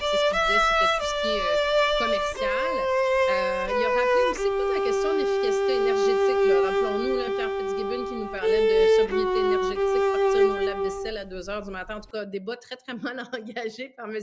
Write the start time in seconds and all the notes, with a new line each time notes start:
0.00 D5
0.32 E5
0.99 D5
2.36 C5
3.67 B4
4.36 G4
8.41 A4
9.10 F#4
9.74 G4